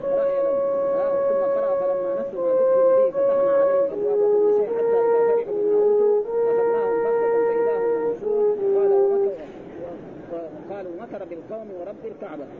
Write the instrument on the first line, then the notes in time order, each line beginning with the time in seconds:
horn
0.00 C#5
2.34 C5
3.11 C#5
3.91 G#4
4.66 A#4
5.46 G#4
6.24 A#4
8.20 G#4
8.56 G4